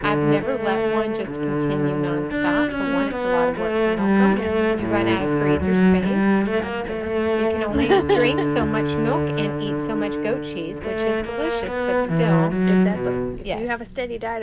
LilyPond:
\new Staff \with { instrumentName = "cello" } { \time 4/4 \tempo 4 = 144 d4 a2 d4~ | d4. d'4 cis'4 b8~ | b8 a4 g4 a4 a,8~ | a,8 d4 fis4 g4 a8 |
ais8 a2 d4.~ | d1~ | d2 a4 ais4 | b4 e4 fis4 b,4 | }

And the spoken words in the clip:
I've never let one just continue nonstop. For mm-hmm. one, it's a lot of work to milk them. Yeah, yeah, You run out of freezer space. That's fair. You can only drink so much milk and eat so much goat cheese, which is delicious, but mm-hmm. still. If that's a if yes. you have a steady diet